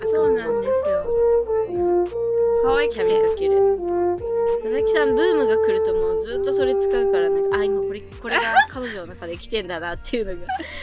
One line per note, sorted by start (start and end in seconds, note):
0.00 0.42 A4
0.44 0.63 A#4
0.63 0.82 C5
0.82 1.03 D5
1.04 1.46 A#4
1.46 1.67 A4
1.67 2.09 F4
2.11 2.95 A#4
2.95 3.36 A4
3.36 3.77 G4
3.77 4.19 F4
4.20 4.60 A#4
4.60 6.28 A4
6.30 7.98 G4